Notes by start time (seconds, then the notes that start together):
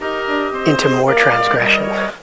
0.00 D#4 G4 A#4 D#5
0.27 D4
0.51 C4 C5
0.75 G#4
1.05 A#3 A#4 D5 F5
1.31 G#3
1.58 G3 D#5
1.82 C#5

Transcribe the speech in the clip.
into more transgression